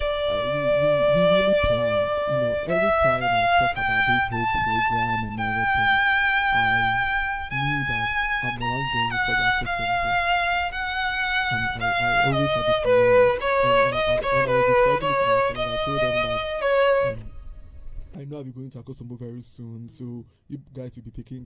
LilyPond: \new Staff \with { instrumentName = "violin" } { \time 4/4 \tempo 4 = 112 d''1~ | d''4 e''4 f''4 g''4 | a''2 g''2~ | g''2 gis''2 |
ais''4 fis''4 f''2 | fis''2 f''4 dis''4 | b'4 cis''4 dis''8 cis''8 b'4 | cis''4 dis''2 cis''4 | }